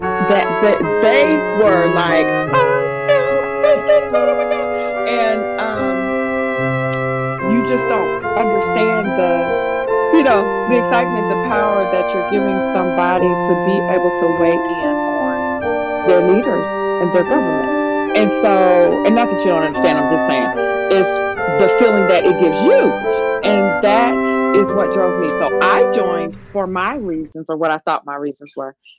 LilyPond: <<
  \new Staff \with { instrumentName = "trumpet" } { \time 4/4 \tempo 4 = 73 cis''4 c''4 cis''8 dis''8 e''4~ | e''4 f''2 e''4~ | e''4 c''4 f''4 g''4 | a''2 g''2 |
a''2. g''4 | ais''4 a''4 g''4 ais''4 | a''4 g''4 f''4 g''4~ | g''8 f''8 e''4 d''2 | }
  \new Staff \with { instrumentName = "horn" } { \time 4/4 a'4 gis'4. c''8 cis''4~ | cis''4 d''2 c''4~ | c''4 g'4 a'4 c''4~ | c''8 ais'8 c''8 a'8 d''4 c''4~ |
c''2 d''2~ | d''4 dis''8 d''8 c''4 d''4 | dis''4 d''4 c''4 b'4 | c''8 d''8 g'4 a'4 g'4 | }
  \new Staff \with { instrumentName = "trombone" } { \time 4/4 fis'8 e'8 dis'4 e'8 fis'8 gis'4~ | gis'2 g'2~ | g'4 e'4 f'4 e'4 | f'2. e'4 |
f'2. d'4 | g'1 | fis'4 g'4 a'4 d'4 | e'8 d'8 c'2 b4 | }
  \new Staff \with { instrumentName = "tuba" } { \time 4/4 fis4 gis8 fis8 e8 dis8 cis4 | cis'4 b2 c'4 | c4 c'8 ais8 a8 f8 c'8 ais8 | a8 g8 f4 ais4 c'4 |
f4 f'8 e'8 d'8 c'8 ais8 a8 | g4 c'8 d'8 dis'4 d'4 | c'4 ais4 a4 g4 | a8 b8 c'4 fis4 g4 | }
>>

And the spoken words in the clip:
that, that they were like, I am president, oh my God. And um, you just don't understand the, you know, the excitement, the power that you're giving somebody to be able to weigh in on their leaders and their government. And so, and not that you don't understand, I'm just saying, it's the feeling that it gives you. And that is what drove me. So I joined for my reasons or what I thought my reasons were.